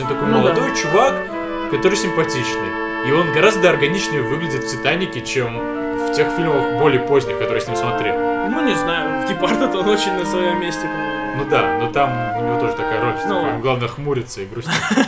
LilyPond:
<<
  \new Staff \with { instrumentName = "flute" } { \time 4/4 \tempo 4 = 141 a'8 b'8 cis''4 d''4 e''8 d''16 e''16 | cis''1~ | cis''1~ | cis''4 d''8 e''8 f''2~ |
f''4 d''4 f''2 | g''2 f''4 g''4 | ais''4 gis''2 g''4 | f''2 g''2 | }
  \new Staff \with { instrumentName = "oboe" } { \time 4/4 e'4 a'2 b'4 | a'1~ | a'1~ | a'4 ais'2.~ |
ais'2 c''4 ais'4 | d''4 c''4. ais'4.~ | ais'4 c''2 g'4 | c''4 ais'2. | }
  \new Staff \with { instrumentName = "clarinet" } { \time 4/4 cis'8 d'8 e'4 fis'4 e'4~ | e'1~ | e'1~ | e'4 d'2.~ |
d'4 g'4 f'8 dis'8 d'4~ | d'4 dis'4 f'4 dis'4~ | dis'1~ | dis'4 d'4 dis'4 d'4 | }
  \new Staff \with { instrumentName = "bassoon" } { \time 4/4 a2 gis8 fis8 gis4 | a1~ | a1~ | a4 ais2.~ |
ais2 a4 ais4 | b4 c'4 d'4 dis'4 | g4 gis2 ais4 | gis4 ais4 dis2 | }
>>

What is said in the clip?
он такой Ну молодой да. чувак, который симпатичный. И он гораздо органичнее выглядит в «Титанике», чем в тех фильмах более поздних, которые я с ним смотрел. Ну не знаю, в Департед он очень на своем месте, по-моему. Ну да, но там у него тоже такая роль, что Ну главное хмуриться и грустить.